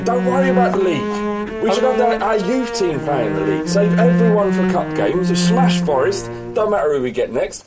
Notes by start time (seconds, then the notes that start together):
0.00 F#3
0.74 G#3
1.48 A3
2.20 A#3
2.94 D#3
3.65 F3
4.39 F#3
4.76 D#3
5.14 F3
5.87 A#2